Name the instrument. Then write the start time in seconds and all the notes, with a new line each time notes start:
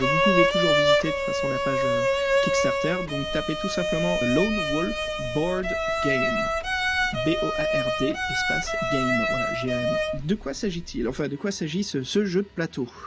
violin
0.00 C#5
0.50 D5
1.04 C#5
3.08 D#5
5.63 E5
6.63 F#5
7.13 D#5
8.14 F#5
8.66 E5
9.67 D#5